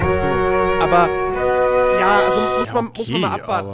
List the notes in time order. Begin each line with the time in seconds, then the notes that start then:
0.00 F#3 F#4 A#4 C#5
1.32 B3 B4 D#5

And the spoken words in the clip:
So. Aber ja, also muss, ja, man, okay, muss man mal abwarten.